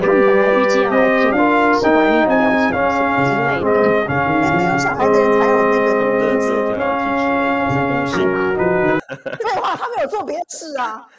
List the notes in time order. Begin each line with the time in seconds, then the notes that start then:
0.00 G3 G4 B4 D5
0.89 C4 C5 D#5
1.32 D4 F4 F5
1.38 A#4
1.82 D#4 G5
2.26 C4 G#4 G#5
2.72 C#4 F5
3.17 C#3
3.60 G#3 C4 D#5
4.06 C#3 C#4 F5
4.25 D#3
4.52 F3
4.72 C#3
4.96 G#3 C4 D#5
6.75 C#4 F5
7.69 C#3
8.11 F#3 F#4 A#4
8.54 F3 D#4 B4
8.81 D#3